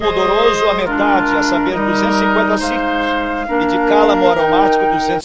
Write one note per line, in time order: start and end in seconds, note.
0.00 1.75 G#3
0.00 0.85 G#4
0.00 0.84 C5
0.00 0.85 D#5
0.84 1.73 D4
0.84 1.71 F4
0.84 1.71 A#4
1.71 2.61 G3
1.71 3.47 D#4
1.71 2.59 A#4
1.71 2.58 D#5
2.59 3.47 G#3
2.59 3.46 C5
2.59 4.35 F5
3.47 4.34 A#3
3.47 4.34 D4
3.47 5.21 A#4
4.34 5.21 D#3
4.34 5.21 D#4
4.34 5.21 G5